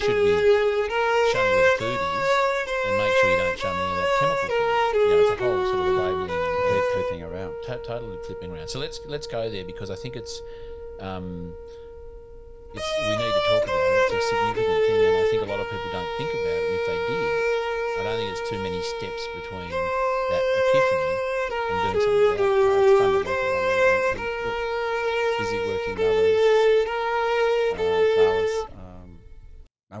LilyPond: \new Staff \with { instrumentName = "violin" } { \time 4/4 \tempo 4 = 67 gis'4 ais'8 c''8 cis''4 c''4 | cis''4 ais'8 gis'8 fis'4 b'4 | ais'1~ | ais'2~ ais'16 dis''8 d''8 c''8 ais'16~ |
ais'16 a'4 ais'2~ ais'8.~ | ais'2 c''2 | ais'8 gis'8 g'4 c''4 ais'4~ | ais'4 a'4 ais'4 a'4 | }